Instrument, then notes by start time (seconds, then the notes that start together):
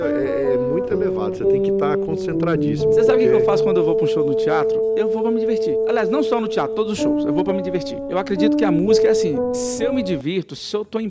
tuba
0.00 D4
0.24 C#4
0.43 B3
0.90 F#3
1.42 G3
2.08 F#3
2.30 E3
2.54 D3
2.78 A3
6.98 D4
7.44 C#4
8.36 D4
8.86 A3
9.33 B3
9.78 C#4